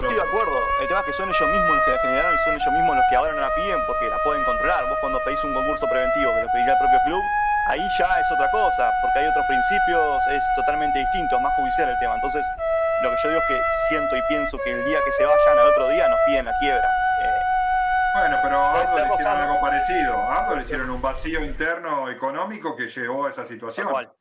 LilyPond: \new Staff \with { instrumentName = "flute" } { \time 4/4 \tempo 4 = 93 cis''2 dis''4 e''4 | fis''4 dis''2.~ | dis''4 e''4 fis''4 gis''4 | fis''1~ |
fis''2.~ fis''8 e''8~ | e''2~ e''8 cis''4 d''8~ | d''8 e''4 fis''2~ fis''8~ | fis''1 | }